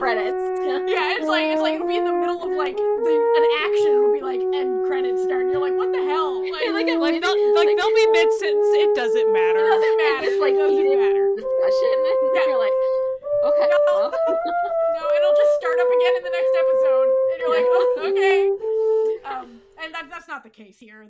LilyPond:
\new Staff \with { instrumentName = "horn" } { \time 4/4 \tempo 4 = 100 fis'2 dis'4 f'4 | fis'8 gis'8 ais'4 gis'4 fis'4~ | fis'2. e'4 | gis'4 a'4 gis'4 a'4~ |
a'4 g'2 c''4~ | c''2 d''4. e''8 | f''8 e''8 d''4 b'4 c''4~ | c''4 b'4 g'4 a'4 | }